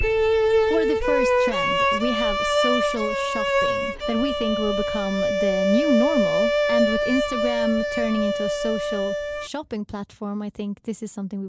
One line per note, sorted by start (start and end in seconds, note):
0.01 1.01 A4
1.01 1.50 B4
1.50 2.00 C#5
2.00 2.96 D5
2.96 3.96 C#5
4.00 9.47 D5